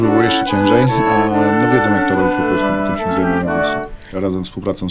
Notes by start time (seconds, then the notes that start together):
0.00 D4 F#4 A4 F#5
0.24 C#4 E4
0.45 B3 D4 B4 G#5
0.86 A3 E4 C#5 A5
1.28 D3 D4 A4 F#5
1.68 D4
1.94 C#4
2.12 B3 B4
2.38 A3
2.55 G3 E5
2.98 A3 C#4 A4
3.22 G4
3.41 D3 A3 F#4 D5